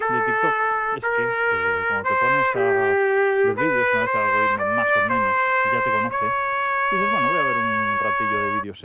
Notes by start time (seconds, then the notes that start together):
0.00 A4
1.02 A#4
2.04 C5
2.55 G4
3.56 B4
4.06 C5
4.58 D5
5.09 C5
6.10 C#5